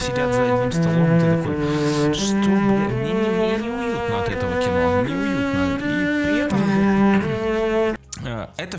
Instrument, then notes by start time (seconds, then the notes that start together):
cello
0.00 B3
0.72 E3
1.46 D3
2.17 G3
2.89 A3
3.59 A#3
4.33 B3
5.07 C#4
5.79 D4
6.49 G3
7.21 A3